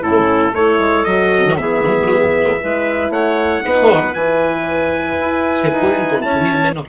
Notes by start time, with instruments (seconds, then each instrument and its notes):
0.00 bassoon A2, horn C#4, clarinet E4, trumpet A4
0.52 bassoon A3, horn E4, clarinet A4, trumpet C#5
0.78 bassoon G#3
1.04 bassoon F#3, horn F#4, trumpet D#5
1.56 bassoon E3, horn B3, clarinet G#4, trumpet E5
2.60 bassoon G#3, horn E4, clarinet B4
3.09 bassoon A3, clarinet C#5, trumpet F#5
3.61 bassoon B3, horn D#4, clarinet B4
4.14 bassoon E3, horn E4, trumpet G#5
5.20 bassoon E4
5.71 bassoon D#4
6.21 bassoon C#4, clarinet C#5, trumpet A5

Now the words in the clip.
costo, sino con un producto mejor, se pueden consumir menos